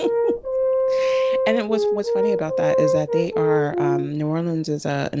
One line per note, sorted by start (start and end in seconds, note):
0.00 0.41 A#4
0.43 1.66 C5
1.66 2.03 G#4
2.03 2.44 A#4
2.47 3.07 C5
3.07 3.27 A#4
3.31 3.72 A4
3.72 4.13 F4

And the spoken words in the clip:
and it was what's funny about that is that they are um, New Orleans is a, an